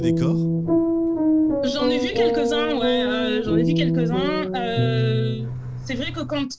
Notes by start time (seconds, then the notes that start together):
0.00 E3
0.67 E4
1.15 D#4
1.49 C#4
1.79 B3
2.14 A#3
2.80 B3
3.46 E3
4.11 F#3
4.76 B2